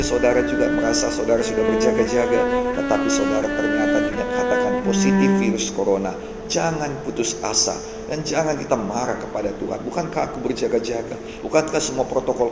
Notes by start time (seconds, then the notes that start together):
0.00 D4
1.39 A3
2.07 B3
2.74 C#4
3.44 D4
4.14 B3
4.82 G3
5.51 A3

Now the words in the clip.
saudara juga merasa saudara sudah berjaga-jaga, tetapi saudara ternyata dinyatakan positif virus corona. Jangan putus asa dan jangan kita marah kepada Tuhan. Bukankah aku berjaga-jaga? Bukankah semua protokol